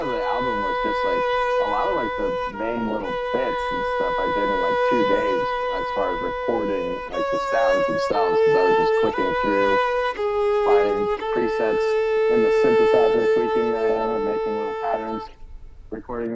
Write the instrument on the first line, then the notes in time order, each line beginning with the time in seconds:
violin
0.00 B4
2.52 A#4
3.03 B4
7.12 C#5
8.12 A4
9.12 B4
10.16 G#4
11.20 A4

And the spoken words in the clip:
of the album was just like a lot of like the main little bits and stuff I did in like two days as far as recording like the sounds themselves because I was just clicking through, finding presets in the synthesizer, tweaking them and making little patterns, recording